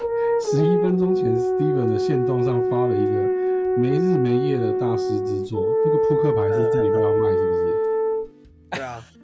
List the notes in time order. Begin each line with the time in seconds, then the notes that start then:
0.00 A#4
0.44 G#4
0.89 F#4
5.53 A4